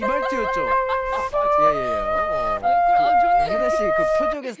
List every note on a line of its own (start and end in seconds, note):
0.00 1.31 C5
1.32 1.72 D5
1.72 2.59 D#5
2.61 3.47 F5
3.47 4.34 D#5